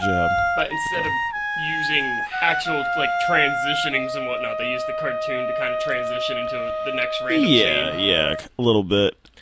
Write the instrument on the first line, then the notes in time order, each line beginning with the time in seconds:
clarinet
0.00 F5
0.70 A#5
1.31 G#5
2.31 F#5
2.63 F5
3.90 D#5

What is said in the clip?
job. But instead of using actual like transitionings and whatnot, they use the cartoon to kind of transition into the next random Yeah, scene. yeah, a little bit.